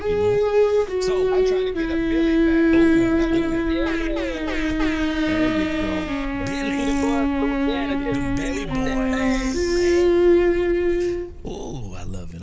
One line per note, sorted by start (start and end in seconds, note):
0.00 0.87 G#4
0.88 1.74 F#4
1.74 4.34 E4
4.34 6.07 D#4
6.07 8.68 C#4
8.68 9.54 C4
9.54 11.28 F4